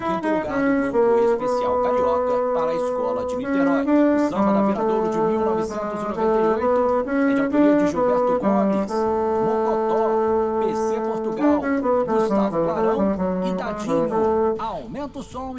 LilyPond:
\new Staff \with { instrumentName = "bassoon" } { \time 4/4 \tempo 4 = 132 e'8 dis'8 cis'4 ais4 b4~ | b2.~ b8 cis'8~ | cis'8 d'4 g4 a4.~ | a8 gis4 a4 b4 cis'8~ |
cis'8 d'4 b4 g4 a8~ | a1~ | a4 d'8 cis'8 b8 a8 g8 e8 | a8 g8 fis4 gis8 e8 a4 | }